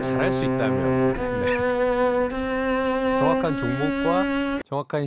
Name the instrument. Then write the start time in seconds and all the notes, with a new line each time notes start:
cello
0.00 C3
1.16 B3
2.30 C4
3.45 C#4